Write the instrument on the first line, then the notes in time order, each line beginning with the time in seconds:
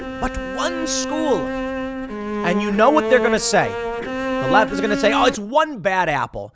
cello
0.00 C4
2.09 G#3
2.74 A3
3.37 A#3
4.05 C4
4.68 C#4